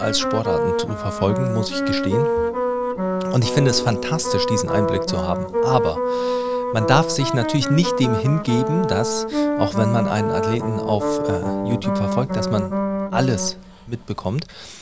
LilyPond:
\new Staff \with { instrumentName = "bassoon" } { \time 4/4 \tempo 4 = 142 cis'8 c'8 ais4 gis4 fis4 | cis'4 ais4 b4 fis4 | b,2 b4 e4 | fis4 ais4 b2 |
e4 e'8 dis'8 cis'8 b8 a8 gis8 | a2 d'4 g4 | a4 a,4 d4 g,4 | g4 fis4 g4 fis4 | }